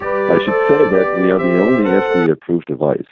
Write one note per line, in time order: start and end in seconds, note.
0.00 0.46 G3
0.00 0.45 G4
0.00 0.44 B4
0.00 1.37 D5
0.44 0.90 A3
0.44 0.92 A4
0.44 0.89 C5
0.89 1.36 B3
0.89 1.83 G4
0.89 1.35 D5
1.36 1.82 C4
1.36 2.26 C5
1.36 1.83 E5
1.82 2.05 B3
1.82 2.26 A4
1.82 2.26 F#5
2.08 2.26 A3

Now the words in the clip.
I should say that we are the only FDA approved device.